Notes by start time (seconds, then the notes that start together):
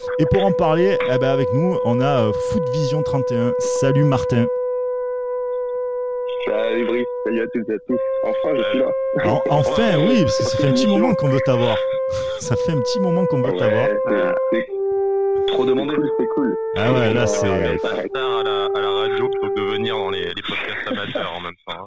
0.00 B4
7.89 C5
12.42 B4
13.60 C5
14.68 G4
15.83 A4
18.09 G4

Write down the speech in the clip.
Et pour en parler, eh ben, avec nous, on a euh, Foot Vision 31. Salut Martin. Salut Brice, salut à toutes et à tous. Enfin, je suis là. En- enfin, oui, parce que ça fait un petit moment qu'on veut t'avoir. Ça fait un petit moment qu'on veut t'avoir. Ouais, c'est Trop demandé. c'est cool. Ah ouais, là, c'est. arrête. Star à la, à la radio plutôt que de venir dans les, les podcasts amateurs en même temps.